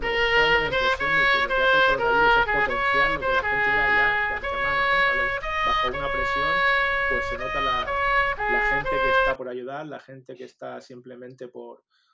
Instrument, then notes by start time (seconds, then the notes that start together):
oboe
0.01 A#4
0.71 C5
0.99 C#5
1.49 C5
1.98 A#4
2.46 G#4
2.68 C#5
3.21 C5
3.42 G#4
4.42 C#5
5.42 D#5
5.93 C#5
7.38 D#5
7.86 C#5
8.37 G#4
8.84 C5